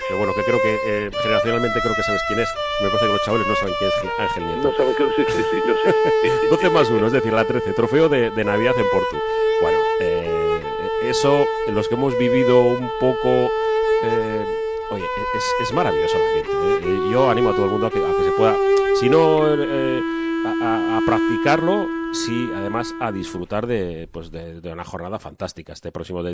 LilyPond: \new Staff \with { instrumentName = "violin" } { \time 4/4 \tempo 4 = 82 c''4. d''8 e''4. d''8~ | d''8 cis''8 d''8 ais'8 a'2~ | a'2.~ a'8 b'8~ | b'8 a'4. gis'8 a'4.~ |
a'8 b'4 a'2~ a'8~ | a'8 b'4 a'4 g'8 fis'4~ | fis'8 g'2 e'4.~ | e'1 | }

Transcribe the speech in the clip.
Que bueno, que creo que eh, generacionalmente creo que sabes quién es. Me parece que los chavales no saben quién es Ángel Nieto. No saben quién es, sí, sí, yo sé. 12 más 1, es decir, la 13. Trofeo de, Navidad en Porto. Bueno, eh, eso, los que hemos vivido un poco... Oye, es, es, maravilloso el ambiente. Yo animo a todo el mundo a que, a que se pueda, si no a, practicarlo, sí, además a disfrutar de, pues de, una jornada fantástica este próximo de